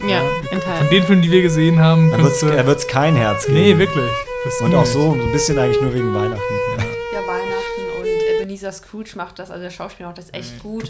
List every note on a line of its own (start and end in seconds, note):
0.00 0.41 B4
0.43 1.26 C#5
1.26 3.02 B4
3.02 3.43 C#5
3.43 3.83 G#4
3.83 4.25 C#5
4.26 5.09 B4
5.10 5.50 A#4
5.50 5.91 G#4
5.97 6.36 F#4
6.36 6.77 B4
6.79 8.02 A#4
8.02 8.44 A4